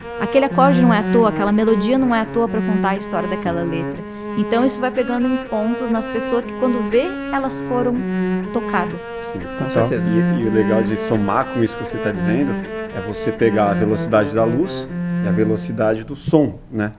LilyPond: \new Staff \with { instrumentName = "cello" } { \time 4/4 \tempo 4 = 121 ais4 f4 fis8 dis8 gis4 | cis16 cis'16 cis8 fis4 gis4 cis4 | gis2 cis'8 c'8 ais4 | c'4 gis4 cis'4 cis4 |
fis4 gis4 ais4 c'4 | f4 g4 a8 ais8 c'8 ais8 | a8 f8 g8 a8 ais8 a8 g8 f8 | e8 d8 e8 c8 f2 | }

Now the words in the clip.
Aquele acorde não é à toa, aquela melodia não é à toa para contar a história daquela letra. Então isso vai pegando em pontos nas pessoas que quando vê, elas foram tocadas. Sim. Com Total. certeza. E, e o legal de somar com isso que você está dizendo é você pegar a velocidade da luz e a velocidade do som, né?